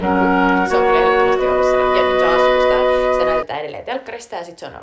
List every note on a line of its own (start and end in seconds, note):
0.00 0.69 F#3
0.00 0.66 C#4
0.00 0.69 A#4
0.00 1.37 F#5
0.66 1.38 A#3
0.66 3.42 F#4
0.66 1.38 C#5
1.37 3.43 B3
1.37 3.43 B4
1.37 3.43 D#5